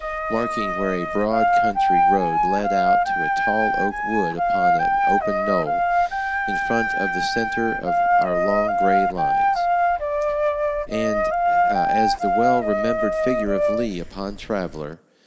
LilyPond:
\new Staff \with { instrumentName = "flute" } { \time 4/4 \tempo 4 = 138 dis''2. f''4 | g''4 gis''4 f''4 g''4~ | g''4 gis''4 f''4 g''4 | dis''4 f''4 g''2~ |
g''2 f''4 dis''4 | f''4 g''4 f''4 d''4~ | d''4 dis''4 f''4 g''4 | f''4 dis''2 d''4 | }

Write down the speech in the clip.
marking where a broad country road led out to a tall oak wood upon an open knoll in front of the center of our long gray lines. And uh, as the well remembered figure of Lee upon Traveler,